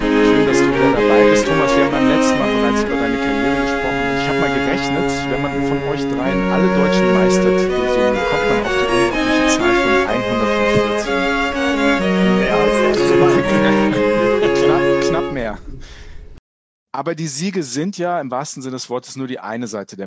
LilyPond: <<
  \new Staff \with { instrumentName = "violin" } { \time 4/4 \tempo 4 = 125 gis'4. ais'8 c''4 cis''4 | dis''2 f''2~ | f''1~ | f''4 cis''2. |
dis''4 f''4 fis''8 ais''8 gis''4 | f''4 dis''2 f''4 | fis''8 f''8 dis''2 cis''4~ | cis''4 c''4 cis''2 | }
  \new Staff \with { instrumentName = "violin" } { \time 4/4 dis'4 f'8 g'8 gis'4 g'8 f'8 | dis'4 gis'2.~ | gis'1~ | gis'4 ais'2. |
b'2 cis''4 dis''4 | cis''4 c''2 cis''4~ | cis''2 c''4 gis'4 | ais'4 gis'2. | }
  \new Staff \with { instrumentName = "viola" } { \time 4/4 c'4 cis'4 dis'4 cis'4 | c'2 cis'2~ | cis'1~ | cis'2 fis'2~ |
fis'4 gis'4 fis'8 f'8 dis'4 | f'8 fis'8 gis'2. | cis'4 ais'4 gis'8 fis'8 f'4 | dis'4. f'16 fis'16 f'2 | }
  \new Staff \with { instrumentName = "cello" } { \time 4/4 gis4 cis4 gis4 ais4 | c'4 gis4 cis'2 | cis1~ | cis4 fis2. |
b4 ais8 gis8 ais4 c'4 | cis'4 gis2 cis'4 | ais8 gis8 fis4 gis4 cis4 | g4 gis4 cis2 | }
>>